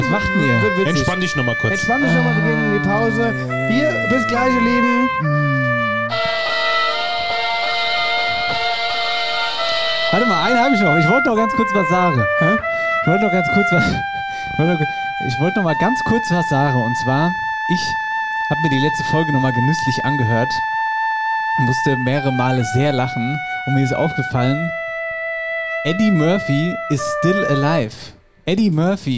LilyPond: \new Staff \with { instrumentName = "trumpet" } { \time 4/4 \tempo 4 = 69 c''4 d''2. | e''4 c''4 d''4 e''4 | f''2. e''4 | f''4 c''4 d''8 e''8 f''4 |
g''2 a''2~ | a''1~ | a''4. g''8 fis''2 | e''2. d''4 | }